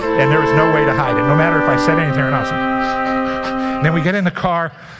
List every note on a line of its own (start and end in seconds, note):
0.00 1.01 A3
0.00 1.04 E4
0.00 1.02 A4
0.00 1.02 C5
1.01 2.03 B3
1.01 2.04 D4
1.01 4.05 G4
1.01 2.03 D5
2.03 4.05 C4
2.03 4.05 D#5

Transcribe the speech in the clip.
And there was no way to hide it. No matter if I said anything or not, like, then we get in the car